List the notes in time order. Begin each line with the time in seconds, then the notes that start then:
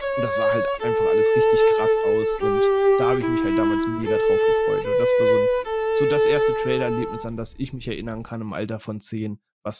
0.00 C#5
0.79 A4
2.39 G4
3.21 E4
4.05 A4
4.84 B4
5.64 A4